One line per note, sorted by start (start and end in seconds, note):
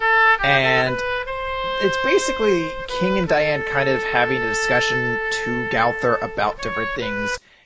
0.00 0.38 A4
0.38 0.59 G4
0.63 0.83 A4
0.85 1.26 B4
1.26 2.88 C5
2.88 3.27 B4
3.27 6.55 A4
6.58 6.99 C#5
7.00 7.38 B4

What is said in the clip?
And it's basically King and Diane kind of having a discussion to Gowther about different things